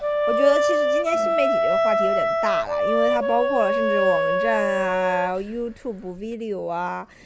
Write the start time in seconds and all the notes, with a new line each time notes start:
0.00 D5
1.04 E5
2.66 D5
3.19 C#5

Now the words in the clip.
我觉得其实今天新媒体这个话题有点大了，因为它包括了甚至网站啊、YouTube video 啊，